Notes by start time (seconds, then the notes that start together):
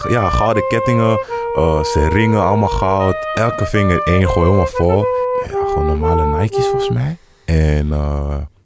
0.00 D5
0.51 C5
1.28 A#4
2.97 D#5
3.72 D5
4.21 C5
4.72 B4
4.87 A4
4.97 B4
5.48 G4
5.98 A4
6.48 G4